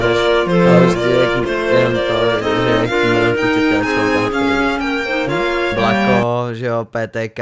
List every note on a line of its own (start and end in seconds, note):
0.00 0.45 A#3
0.00 2.38 F4
0.00 0.46 A#4
0.00 0.47 D5
0.45 0.93 F3
0.45 0.97 A4
0.45 0.95 C5
0.95 1.43 A#3
0.95 1.44 A#4
0.95 1.43 D5
1.44 1.91 A3
1.44 2.16 C5
1.44 1.93 C5
1.91 2.39 A#3
1.91 2.41 D5
2.18 2.41 A#4
2.39 2.87 C4
2.39 2.88 D#4
2.39 2.88 A4
2.39 2.85 D#5
2.85 3.35 D4
2.85 3.36 F4
2.85 3.83 A#4
2.85 3.33 F5
3.35 3.83 D#4
3.35 4.30 D#4
3.35 3.81 G5
3.81 4.31 C4
3.81 4.79 G#4
3.81 4.29 G#5
4.30 5.02 C#4
4.30 4.79 C#4
4.30 4.79 F5
4.79 5.75 A#3
4.79 5.05 A#4
4.79 5.27 G5
5.05 5.27 D#4
5.05 5.27 C5
5.27 5.74 F4
5.27 6.23 C#5
5.27 5.76 F5
5.74 6.23 G3
5.74 6.22 A#3
5.74 6.23 G5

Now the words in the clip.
pojedeš. No, No, no. prostě jak, jenom to, že jak Melon Plus teďka začalo tahat ty lidi prostě. Hm? Blako, že jo, PTK,